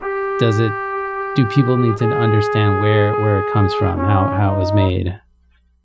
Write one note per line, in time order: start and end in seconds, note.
0.01 1.98 G4
1.99 3.95 G#4
3.95 4.44 C#4
4.44 4.90 D#4